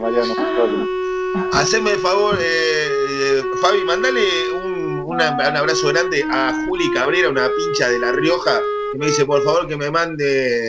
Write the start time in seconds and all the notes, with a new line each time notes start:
0.00 F#4
2.81 G#4
3.38 F#4
5.06 B3
5.60 F#4
6.16 D#4
6.73 F4
7.03 F#4
7.29 G#4
7.84 F#4
8.41 G#4
8.97 A4
9.27 G#4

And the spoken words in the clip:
Mariano. Haceme el favor, eh, eh, Fabi, mandale un, un, abrazo grande a Juli Cabrera, una pincha de La Rioja, que me dice, por favor, que me mande